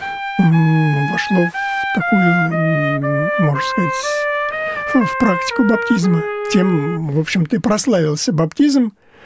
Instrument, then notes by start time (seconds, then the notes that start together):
trumpet
0.00 G5
0.51 G#5
1.53 G5
1.99 F5
2.50 D#5
3.02 D5
3.53 C5
4.02 D5
4.51 D#5
4.75 D5
5.00 C5
5.50 A#4
6.02 G#4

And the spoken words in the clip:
вошло в такую, можно сказать, в практику баптизма. Тем, в общем-то, и прославился баптизм